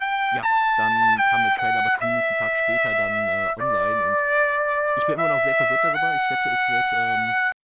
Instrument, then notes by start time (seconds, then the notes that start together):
trumpet
0.00 G5
0.42 A5
1.18 G5
1.58 F#5
2.00 E5
3.59 D5
5.17 E5
5.94 F#5